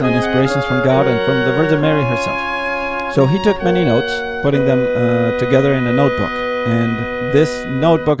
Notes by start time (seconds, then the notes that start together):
0.00 C4 G#4 D#5 G#5
0.21 F#5
0.42 C#4 C#5 F5
0.90 F#3 A#4 F#5
1.81 C#4 F4 G#5
3.14 F#3 F#4 A#5
3.59 A#3 F#5
4.50 B3 B4 D#5